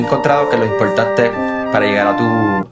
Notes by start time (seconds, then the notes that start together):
0.00 A#3 D4 A#4 A#5
0.33 A3 C5
0.66 G3 G4 D5
1.32 C4 D#5 A5
1.65 A#5
1.79 A5
1.98 D4 F4 F5